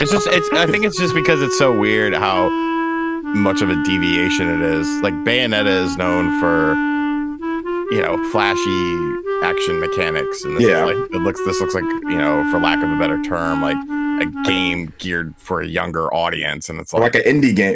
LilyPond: \new Staff \with { instrumentName = "clarinet" } { \time 4/4 \tempo 4 = 130 gis'2 fis'2~ | fis'4 e'2 d'4~ | d'1 | cis'4 d'2. |
e'8 f'8 g'8 e'8 f'2 | g'2~ g'8 fis'8 g'4 | e'8 fis'4 e'8 d'2~ | d'4 cis'4 d'4 cis'4 | }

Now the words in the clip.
It's just it's I think it's just because it's so weird how much of a deviation it is. Like Bayonetta is known for you know, flashy action mechanics and this Yeah. is like it looks this looks like, you know, for lack of a better term, like a game geared for a younger audience and it's like, like an indie game.